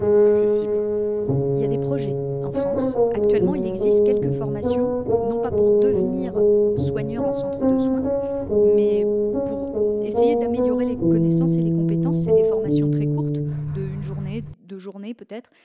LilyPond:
\new Staff \with { instrumentName = "tuba" } { \time 4/4 \tempo 4 = 142 gis2. cis4~ | cis2 cis'8 c'8 ais8 gis8 | fis4 gis4 cis4 b4 | ais4 gis4 fis4 gis4 |
cis4 cis'4 c'4 cis'4 | gis2 cis'4 gis4 | ais4 b4 e2~ | e4 a4 d2 | }